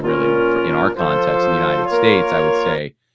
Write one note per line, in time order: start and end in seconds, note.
0.00 0.92 A#2
0.00 0.95 C#4
0.00 0.94 F4
0.00 0.95 A#4
0.95 1.89 F3
0.95 2.78 F4
0.95 1.89 A4
0.95 1.85 C5
1.85 2.78 A#3
1.85 2.78 A#4
1.85 2.77 C#5